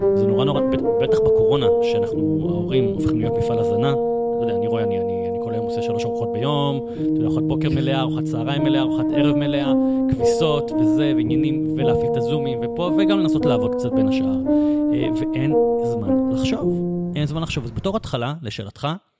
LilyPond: \new Staff \with { instrumentName = "tuba" } { \time 4/4 \tempo 4 = 112 g4 c'8 ais8 a4 ais4 | dis8 f8 g8 dis8 ais2~ | ais1~ | ais4 dis2. |
dis'4 d'4 c'4 ais4 | dis'4 dis4 ais2 | dis'4 b4 c'4 d'4 | dis'4 ais4 c'4 f4 | }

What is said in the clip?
זה נורא נורא, בט- בטח בקורונה, שאנחנו, ההורים הופכים להיות מפעל הזנה. אני לא יודע, אני רואה, אני, אני, אני כל היום עושה שלוש ארוחות ביום, אתה יודע, ארוחת בוקר מלאה, ארוחת צהריים מלאה, ארוחת ערב מלאה, כביסות וזה, ועניינים, ולהפעיל את הזומים ופה, וגם לנסות לעבוד קצת בין השאר. אה, ואין זמן לחשוב. אין זמן לחשוב. אז בתור התחלה, לשאלתך,